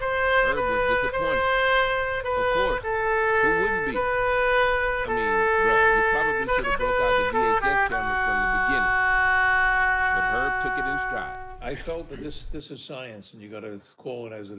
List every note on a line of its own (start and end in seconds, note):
0.00 0.55 C5
0.55 1.12 B4
1.12 2.23 C5
2.23 2.80 B4
2.83 3.94 A4
3.94 5.07 B4
5.07 6.47 A4
6.47 6.61 B4
6.63 6.77 C#5
6.78 7.33 B4
7.33 7.61 A4
7.61 7.89 G4
7.90 11.58 F#4